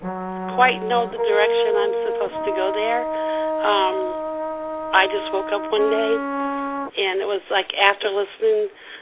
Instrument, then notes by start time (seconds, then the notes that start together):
trombone
0.02 F#3
1.15 A#3
2.30 D#4
5.75 C#4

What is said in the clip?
quite know the direction I'm supposed to go there. Um, I just woke up one day, and it was like after listening